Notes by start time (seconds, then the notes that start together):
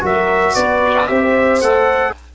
0.00 F#3 F#4 A#4 E5
0.54 B3 B4 D5
1.07 C4 G4 C5 E5
1.61 A3 A4 F#5